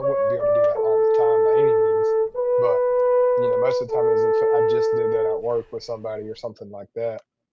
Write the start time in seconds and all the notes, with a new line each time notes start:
0.00 C#5
0.39 D5
0.75 A4
2.34 B4
3.88 A4